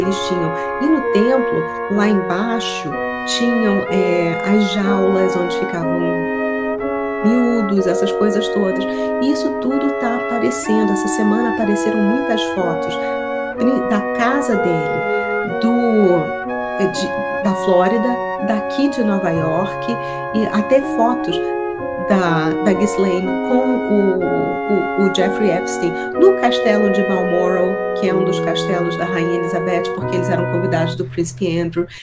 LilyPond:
<<
  \new Staff \with { instrumentName = "trumpet" } { \time 4/4 \tempo 4 = 62 cis''2. dis''4 | f''4 fis''4 dis''4 e''4 | dis''2 e''4 a''4 | gis''4 fis''4 dis''4 f''4 |
fis''4 gis''4 ais''4 gis''4~ | gis''2. fis''4~ | fis''4 f''4 fis''4 dis''4~ | dis''4 cis''2 b'4 | }
  \new Staff \with { instrumentName = "horn" } { \time 4/4 gis'4 ais'2 b'4~ | b'4 ais'4 gis'2 | fis'4 gis'2 fis'4 | b'4 cis''4 b'2 |
cis''4 dis''8 cis''2~ cis''8~ | cis''2~ cis''8 c''8 ais'4 | gis'2 fis'2 | gis'2 fis'2 | }
  \new Staff \with { instrumentName = "trombone" } { \time 4/4 f'2 fis'2 | gis'4 cis'4 dis'4 cis'4 | ais4 dis'4 cis'4 fis'4 | e'4 cis'4 fis'4 gis'4 |
fis'4. f'8 fis'4. dis'8 | f'4. fis'8 gis'8 f'8 fis'8 f'8 | dis'4 cis'2 b4~ | b2 ais4 dis'4 | }
  \new Staff \with { instrumentName = "tuba" } { \time 4/4 cis'4 ais4 fis4 b4 | gis4 ais4 c'4 cis'4~ | cis'4 c'4 cis'4 dis'4 | e'4 ais4 b4 ais8 gis8 |
ais4 b8 cis'8 fis4 cis'4 | cis4 cis'8 dis'8 f'8 cis'8 dis'8 cis'8 | c'4 cis'4 ais4 b8 ais8 | gis8 fis8 e4 fis4 b,4 | }
>>